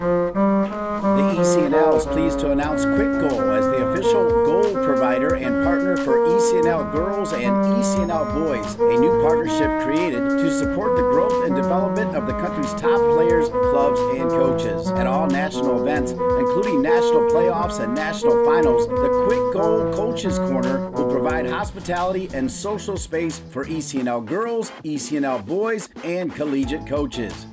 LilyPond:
\new Staff \with { instrumentName = "bassoon" } { \time 4/4 \tempo 4 = 89 f8 g8 gis8 g8 f8 dis8 cis4 | cis'4 c'4 ais4 c'4 | cis'4 ais4 gis4 g4 | gis4 ais4 dis'4 cis'4 |
b4 fis4 gis4 ais4 | b4 e4 fis4 b,4 | b4 ais4 gis4 ais4 | b4 e4 fis4 b,4 | }